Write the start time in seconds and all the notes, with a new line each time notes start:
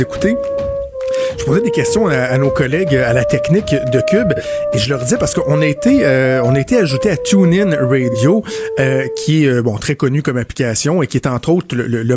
0.00 C#5
0.92 C5
1.35 A#4
2.24 C5
2.71 D5
3.58 D#5
4.43 D5
4.89 D#5
5.12 D5
5.33 C5
5.75 D5
6.22 E5
6.70 D5
6.88 C5
7.13 B4
7.55 D5
7.99 C5
8.46 A4